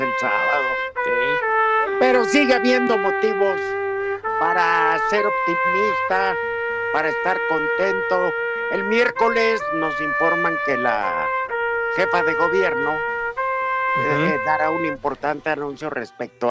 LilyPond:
\new Staff \with { instrumentName = "trumpet" } { \time 4/4 \tempo 4 = 128 c''2 b'4 a'4 | g'1~ | g'4 a'2 c''4~ | c''4 ais'2.~ |
ais'2.~ ais'8 c''8~ | c''8 d''2. c''8~ | c''8 ais'2.~ ais'8~ | ais'8 c''2.~ c''8 | }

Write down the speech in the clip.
el sábado. Sí. Pero sigue habiendo motivos para ser optimista, para estar contento. El miércoles nos informan que la jefa de gobierno eh, dará un importante anuncio respecto